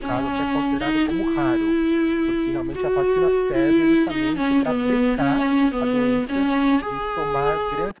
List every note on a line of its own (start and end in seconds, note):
0.02 0.80 C#4
0.80 1.07 D#4
1.09 2.73 E4
2.74 3.54 F#4
3.54 4.09 E4
4.09 4.36 D#4
4.36 4.63 C#4
4.65 5.17 B3
5.17 5.71 C#4
5.71 6.26 B3
6.28 6.81 C#4
6.81 7.90 G#4